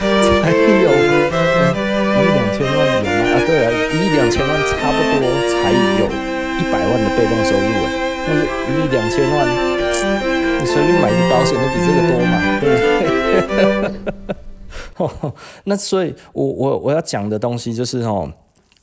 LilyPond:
<<
  \new Staff \with { instrumentName = "violin" } { \time 4/4 \tempo 4 = 138 d''4 c''4 f''4 e''4 | d''2 dis''4 f''8 g''16 gis''16 | g''8 dis''8 ais''4 g''4 a''4 | ais''2 g''2~ |
g''1~ | g''8 a''2 g''4.~ | g''8 a''4 ais''4 a''4. | g''4 f''4 e''4 d''4 | }
  \new Staff \with { instrumentName = "violin" } { \time 4/4 ais'4 a'4. b'8 c''4 | b'2 c''4 ais'4~ | ais'2 dis''2 | d''2 c''2~ |
c''1~ | c''4. d''2 c''8~ | c''1~ | c''8 b'8 a'4 g'8 a'8 b'4 | }
  \new Staff \with { instrumentName = "viola" } { \time 4/4 g'8 f'8 e'4 f'4 g'4~ | g'2. f'4 | dis'4. f'8 g'4 c'4 | f'2 e'2~ |
e'2. f'8 g'8 | e'8 f'2. e'8~ | e'8 f'4 g'4. f'4 | d'4 c'8 d'8 e'8 f'8 g'4 | }
  \new Staff \with { instrumentName = "cello" } { \time 4/4 g4 a4 d4 e8 f8 | g2 c'4 d'4 | dis'4. d'8 c'8 ais8 a4 | ais4 g4 c'2~ |
c'2. d'8 e'8 | c'8 f'8 e'8 d'8 c'8 ais8 g8 c'8 | ais8 a8 g8 f8 e8 c8 f8 e8 | f8 g8 a8 b8 c'4 g4 | }
>>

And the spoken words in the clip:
才有，呃，一亿两千万有吗？啊，对了，一亿两千万差不多才有一百万的被动收入诶，那是一亿两千万，你随便买一个保险都比这个多嘛，对不对？那所以我我我要讲的东西就是哦，